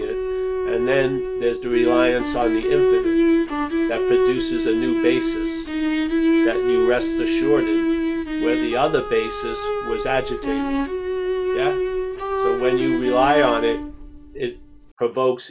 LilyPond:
\new Staff \with { instrumentName = "viola" } { \time 4/4 \tempo 4 = 138 fis'1 | e'4 d'8 e'8 fis'4 e'4 | d'8 e'8 fis'4 e'2~ | e'4 dis'4 e'4 fis'4 |
e'2. dis'4 | gis'1 | cis'4 fis'2. | g'4 fis'8 e'8 d'2 | }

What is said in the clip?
it. And then there's the reliance on the infinite that produces a new basis that you rest assured in, where the other basis was agitated. Yeah. So when you rely on it, it provokes